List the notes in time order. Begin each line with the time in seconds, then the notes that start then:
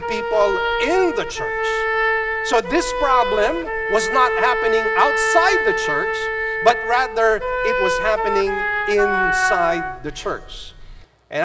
0.00 A#4
1.35 A4
2.63 B4
3.65 A4
7.40 B4
8.16 A4
8.45 G#4
8.96 F#4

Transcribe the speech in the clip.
people in the church. So this problem was not happening outside the church, but rather it was happening inside the church. And